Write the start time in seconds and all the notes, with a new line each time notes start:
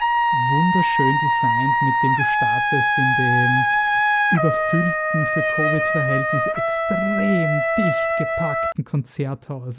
0.00 A#5
2.18 G#5
4.36 D#5
6.55 E5